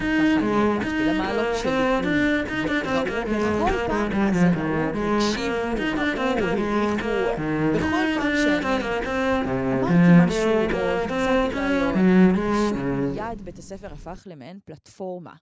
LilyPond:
\new Staff \with { instrumentName = "cello" } { \time 4/4 \tempo 4 = 146 dis'4 gis4 dis'4 ais4 | c'4 d'4 dis'8 d'8 c'8 ais8 | gis4 ais8 gis8 g8 f8 dis4 | gis4 ais4 dis'8 d'8 c'8 ais8 |
gis4 ais4 dis4 dis'4 | d'4 c'8 ais8 c'4 c4 | f4 a4 ais4 c'4 | cis'4 fis4 gis4 cis4 | }